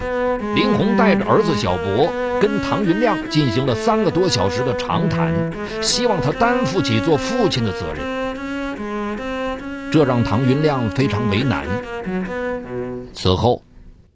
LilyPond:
\new Staff \with { instrumentName = "cello" } { \time 4/4 \tempo 4 = 147 b4 gis4 g4 gis4 | ais4 b4 cis'4 dis'4 | e'4 a4 b2 | e4. gis8 a8 b4 c'8~ |
c'8 cis'4 c'4 ais4 c'8~ | c'8 cis'4 gis4 c'4 cis'8~ | cis'2. gis4 | cis'8 b8 ais8 fis8 b4 b,4 | }